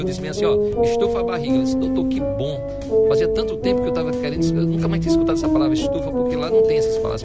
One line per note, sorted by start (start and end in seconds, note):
0.00 0.35 F#3
0.35 0.72 G#3
0.76 1.46 A#3
1.46 2.17 C4
2.17 2.89 C#4
2.89 3.61 A3
3.62 4.35 B3
4.35 5.05 E3
5.05 5.42 E4
5.42 5.78 D#4
5.81 6.12 C#4
6.12 6.48 B3
6.48 7.21 A3